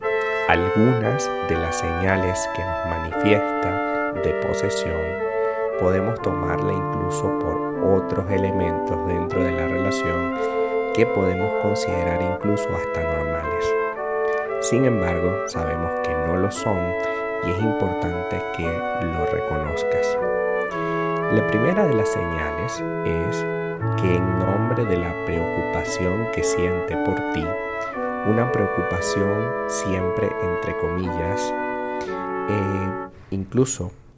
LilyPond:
<<
  \new Staff \with { instrumentName = "trumpet" } { \time 4/4 \tempo 4 = 58 e''8 fis''8 g''4 a''4 f''4 | e''2 d''2~ | d''4 e''4 f''2 | e''4 c''8 d''8 e''4 d''4 |
e''4 fis''2 e''8 d''8 | cis''8 d''8 cis''4 b'4 a'4 | e''2 fis''8 e''8 d''4~ | d''4 cis''4 b'4 a'4 | }
  \new Staff \with { instrumentName = "horn" } { \time 4/4 c''4 d''4 e''4 d''4~ | d''4 cis''4 a'2 | g'2 a'8 b'8 c''4 | b'4 a'4 cis''4 b'4 |
a'2 d''8 cis''8 b'8 a'8 | gis'4 a'4 gis'4 e'4 | a'2. b'4~ | b'4 a'4 fis'2 | }
  \new Staff \with { instrumentName = "trombone" } { \time 4/4 a'4 g'8 fis'8 e'4 a'4 | ais'4 a'8 g'8 f'4. e'8 | d'4 c'2 a8 d'8 | e'4. fis'8 g'4 fis'4 |
e'4 d'8 e'8 fis'4 b4 | e'2. cis'4~ | cis'8 d'8 e'8 cis'8 d'8 e'8 fis'4 | e'2 d'4 cis'4 | }
  \new Staff \with { instrumentName = "tuba" } { \time 4/4 a4 b4 cis'4 d'4 | g4 a4 d4 d'8 c'8 | b4 c'4 a2 | gis4 a2 b4 |
cis'4 d'8 cis'8 b8 a8 gis8 fis8 | e4 a4 e4 a,4 | a8 b8 cis'8 a8 d'8 cis'8 b8 a8 | gis4 a4 b4 fis4 | }
>>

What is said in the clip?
Algunas de las señales que nos manifiesta de posesión podemos tomarla incluso por otros elementos dentro de la relación que podemos considerar incluso hasta normales. Sin embargo, sabemos que no lo son y es importante que lo reconozcas. La primera de las señales es que en nombre de la preocupación que siente por ti, una preocupación siempre entre comillas, eh, incluso